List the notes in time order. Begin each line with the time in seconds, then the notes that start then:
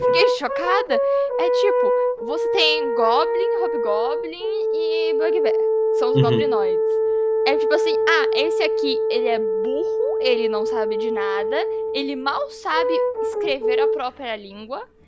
0.00 B4
0.47 C#5
0.64 B4
0.89 C#5
1.29 B4
2.18 A#4
4.40 A4
12.72 B4
13.15 A4
13.33 G#4
13.60 A4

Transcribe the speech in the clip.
fiquei chocada. É tipo, você tem Goblin, Hobgoblin e Bugbear, que são os Uhum. goblinoides. É tipo assim, ah, esse aqui, ele é burro, ele não sabe de nada, ele mal sabe escrever a própria língua,